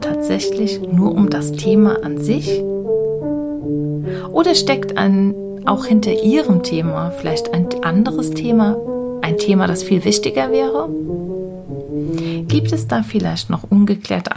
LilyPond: \new Staff \with { instrumentName = "tuba" } { \time 4/4 \tempo 4 = 149 d'4 g4 fis8 e8 d4 | a4 d4 g4 a4 | d'4 d4 fis4 g4~ | g2 c'8 b8 a4 |
b4 cis'4 ais4 b4 | dis4 ais4 b4 gis4 | fis4 gis4 a4 dis8 f8 | fis4 cis8 d8 e4 a,4 | }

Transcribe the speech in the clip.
tatsächlich nur um das Thema an sich? Oder steckt ein auch hinter Ihrem Thema vielleicht ein anderes Thema, ein Thema, das viel wichtiger wäre? Gibt es da vielleicht noch ungeklärte